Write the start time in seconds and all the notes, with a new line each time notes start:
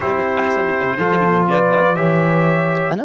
0.00 C4 E4 G4 C5
0.97 F3 F4 A4
1.49 B4 D5
1.95 E3 G4 C#5 E5